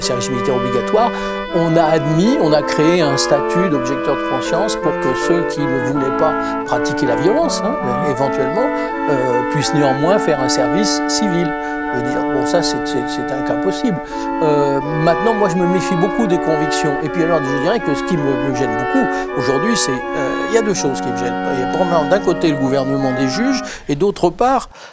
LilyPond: <<
  \new Staff \with { instrumentName = "flute" } { \time 4/4 \tempo 4 = 81 d''2 e''4 c''4 | d''2 c''4 b'4 | a'2 d''4 e''4 | a''4 g''8 fis''2~ fis''8~ |
fis''2. a''4 | gis''2 fis''4 gis''4~ | gis''4 fis''4 gis''2 | fis''2 dis''2 | }
  \new Staff \with { instrumentName = "oboe" } { \time 4/4 b'2.~ b'8 a'8 | gis'8 a'8 b'4. a'4 gis'8 | e'4 fis'8 g'8 a'2~ | a'1~ |
a'1 | d''4 cis''4 a'4 d''4 | cis''8 b'8 a'4 d''4 cis''4 | ais'2. gis'8 fis'8 | }
  \new Staff \with { instrumentName = "clarinet" } { \time 4/4 g'2 e'2 | f'4 e'4. f'4 e'16 d'16 | cis'4 d'4 a8 b8 cis'8 d'8 | e'8 d'8 e'8 cis'8 d'2~ |
d'2. e'4 | fis'4 f'4 fis'2 | f'4 fis'2 f'4 | cis'2. c'4 | }
  \new Staff \with { instrumentName = "bassoon" } { \time 4/4 g2 gis4 a8 c'8 | b8 a8 gis4 a8 f8 d8 e8 | a,4 d8 e8 fis8 g8 a8 b8 | cis'8 b8 cis'8 a8 d'2 |
d2 d'4 cis'4 | b4 cis'8 d'4. cis'8 b8 | cis'8 d'4 cis'8 b4 cis'4 | fis2. gis4 | }
>>